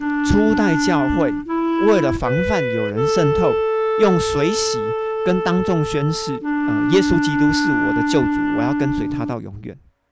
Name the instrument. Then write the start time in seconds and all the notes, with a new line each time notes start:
clarinet
0.00 D4
1.45 E4
2.21 B4
2.93 A4
6.41 D4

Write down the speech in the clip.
初代教会为了防范有人渗透，用水洗跟当众宣誓：“呃，耶稣基督是我的救主，我要跟随他到永远。”